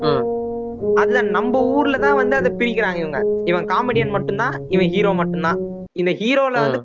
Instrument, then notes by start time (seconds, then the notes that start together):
tuba
0.00 A#3
0.81 G#3
1.56 A#3
1.98 G#3
2.38 F#3
3.14 G#3
3.94 C#3
4.70 F3
5.48 F#3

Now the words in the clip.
அதுதான் நம்ம ஊர்ல தான் வந்து அதை பிரிக்கிறாங்க இவங்க. இவன் காமெடியன் மட்டும்தான் இவன் ஹீரோ மட்டும்தான். இந்த ஹீரோல வந்து.